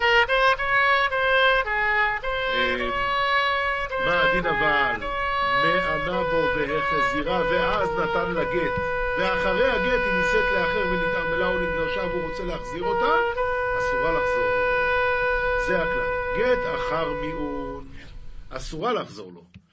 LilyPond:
\new Staff \with { instrumentName = "oboe" } { \time 4/4 \tempo 4 = 108 ais'8 c''8 cis''4 c''4 gis'4 | c''4 cis''2 c''4 | gis'4 cis''2 b'4 | cis''4 b'4 ais'4 b'4~ |
b'1~ | b'2. ais'4 | b'1~ | b'1 | }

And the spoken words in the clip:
אמ, מה הדין אבל? מענה בו והחזירה, ואז נתן לה גט. ואחרי הגט היא נישאת לאחר ונתערמלה או נתגרשה והוא רוצה להחזיר אותה, אסורה לחזור לו. זה הכלל. גט אחר מיעון, אסורה לחזור לו.